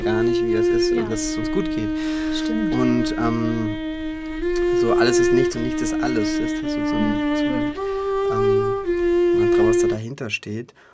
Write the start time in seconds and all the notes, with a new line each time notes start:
0.00 F4
1.08 D#4
4.41 F4
5.53 D#4
6.63 D4
7.75 G4
8.84 F4